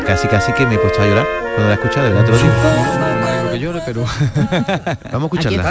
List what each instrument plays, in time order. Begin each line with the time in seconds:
0.00 tuba C#4, cello F4, trumpet G#4, clarinet F5
0.36 trumpet A#4
0.71 tuba A3, trumpet C5, clarinet D#5
1.38 tuba A#3, trumpet A#4, clarinet C#5
1.76 trumpet A4, clarinet C5
2.10 tuba A#2, trumpet A#4, clarinet C#5
2.82 tuba F3, trumpet A4, clarinet C5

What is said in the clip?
casi casi que me he puesto a llorar cuando la he escuchado, de verdad te lo digo. No, me alegro que llore, pero vamos a escucharla.